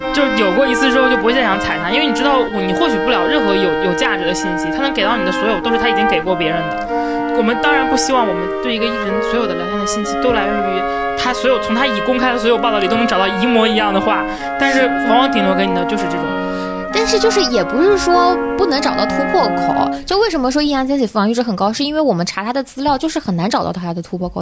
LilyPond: <<
  \new Staff \with { instrumentName = "flute" } { \time 4/4 \tempo 4 = 96 g''2 f''2 | g''1 | gis''4 g''4 f''2 | g''4 dis''2. |
f''2 dis''2 | f''4 fis''2 f''4~ | f''2 dis''2 | cis''2 dis''4 f''4 | }
  \new Staff \with { instrumentName = "oboe" } { \time 4/4 c''4 g'4 c''4 ais'4~ | ais'1 | c''4 g'4 c''4 ais'4~ | ais'2 c''8 cis''8 dis''4~ |
dis''8 cis''16 c''16 cis''4 c''2 | cis''2 c''4 gis'4~ | gis'4 ais'2 gis'8 fis'8 | f'2 gis'2 | }
  \new Staff \with { instrumentName = "clarinet" } { \time 4/4 dis'2. d'4 | dis'1~ | dis'2. d'4 | dis'4 g'4 gis'2~ |
gis'1~ | gis'4 ais'4 dis'4 cis'4~ | cis'2. c'4 | cis'2 c'4 cis'4 | }
  \new Staff \with { instrumentName = "bassoon" } { \time 4/4 c'4 ais4 gis4 ais4 | dis2. dis'4 | c'4 ais4 gis4 ais4 | dis4 dis'4 gis8 ais8 c'8 gis8 |
cis'4 cis4 gis2 | cis'8 c'8 ais4 gis4 cis4 | cis'8 c'8 ais8 gis8 fis4 gis4 | cis4 ais4 gis8 fis8 f8 cis8 | }
>>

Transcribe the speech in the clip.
就有过一次之后就不会再想踩他，因为你知道你获取不了任何有有价值的信息，他能给到你的所有都是他已经给过别人的。我们当然不希望我们对一个艺人所有的聊天的信息都来源于他所有从他已公开的所有报道里都能找到一模一样的话，但是往往顶多给你的就是这种。但是就是也不是说不能找到突破口，就为什么说易烊千玺防御值很高，是因为我们查他的资料就是很难找到他的突破口。